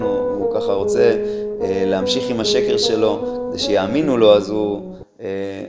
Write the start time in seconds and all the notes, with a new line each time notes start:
0.00 B3
0.40 A#3
0.79 G#3
1.60 A#3
1.99 B3
2.41 G#3
2.82 A#3
3.19 B3
3.60 C#4
4.00 F#3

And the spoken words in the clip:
הוא, הוא ככה רוצה אה, להמשיך עם השקר שלו, כדי שיאמינו לו, אז הוא אה,